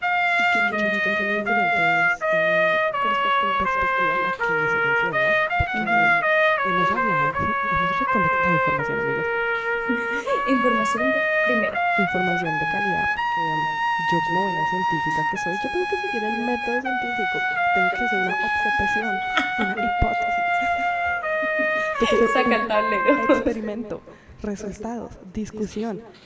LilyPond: \new Staff \with { instrumentName = "trumpet" } { \time 4/4 \tempo 4 = 82 f''4 dis''4 f''4 dis''4 | cis''4 c''4 ais'4 dis''8 f''16 fis''16 | f''8 dis''8 cis''8 c''8 cis''4 c''4 | ais'2 cis''4 dis''4 |
f''8 fis''8 gis''4 ais''2~ | ais''4 gis''2 fis''4 | f''8 fis''8 gis''4 fis''4 f''4~ | f''4 dis''4 cis''4 c''4 | }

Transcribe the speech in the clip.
y que mucha gente tiene diferentes eh, Perspectiva. perspectivas a qué es ser infiel, ¿no? Porque hemos hablado, hemos recolectado información, amigos, Información de primera. información de calidad, porque um, yo como buena científica que soy, yo tengo que seguir el método científico, tengo que hacer una observación, una hipótesis. Saca el tablero. experimento, resultados, discusión